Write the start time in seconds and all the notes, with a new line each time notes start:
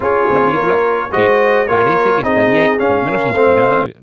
0.00 C#4 F4 G#4 C#5
0.29 C4
0.53 A#3 A#4
1.11 G#3 F#4 C5 D#5
1.67 A#3 F4 A#4 C#5
2.23 C4 D#4 G#4 D#5
2.78 C#4 F5
3.08 A#4
3.33 A3 C4 C5